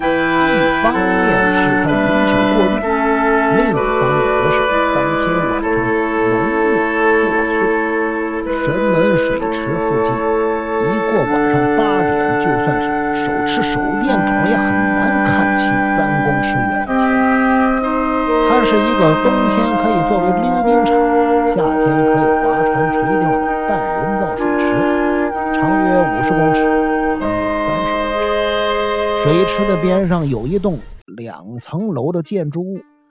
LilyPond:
<<
  \new Staff \with { instrumentName = "flute" } { \time 4/4 \tempo 4 = 64 g''4 fis''4 e''2 | d''2 cis''2~ | cis''4 b'4 cis''2 | fis''2. g''4~ |
g''2 dis''2~ | dis''4 f''2 g''4~ | g''2 gis''4 g''4~ | g''4 dis''2. | }
  \new Staff \with { instrumentName = "oboe" } { \time 4/4 b'4 a'4 b'4 a'4 | b'2 a'2~ | a'4 b'4 a'2~ | a'2. b'4~ |
b'2 g'4 c''4~ | c''2 ais'2~ | ais'1~ | ais'4 c''2. | }
  \new Staff \with { instrumentName = "clarinet" } { \time 4/4 e'4. d'4. cis'4 | fis'4 e'2.~ | e'1 | d'1~ |
d'2 c'4 dis'4~ | dis'2 d'4 dis'4~ | dis'2 f'4 dis'4~ | dis'2 gis'2 | }
  \new Staff \with { instrumentName = "bassoon" } { \time 4/4 e4 fis4 g4 a4~ | a4 gis4 a2~ | a4 gis4 a2 | d2. g4~ |
g2 c'4. ais8 | gis8 g8 gis8 f8 ais4 dis4~ | dis4 dis'4 d'4 dis'4 | dis4 gis2. | }
>>